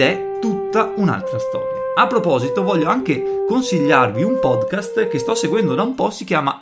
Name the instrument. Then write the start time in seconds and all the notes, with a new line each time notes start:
horn
0.00 G4
1.19 C5
2.37 B4
2.97 G4
3.57 B4
4.12 C5
4.75 A#4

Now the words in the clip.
è tutta un'altra storia. A proposito, voglio anche consigliarvi un podcast che sto seguendo da un po', si chiama